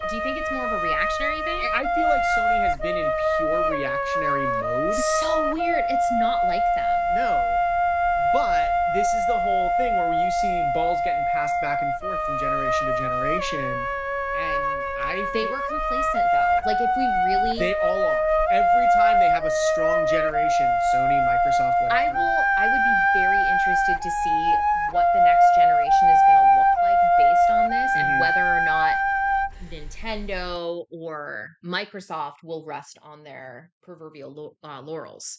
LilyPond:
\new Staff \with { instrumentName = "flute" } { \time 4/4 \tempo 4 = 65 dis''2 f''4 dis''4 | cis''4 dis''4 f''2~ | f''1~ | f''4 dis''4. cis''4.~ |
cis''4 dis''8 f''8 fis''4 dis''4 | f''4 dis''4 f''2 | g''2 gis''4 f''4 | g''4 f''4 g''2 | }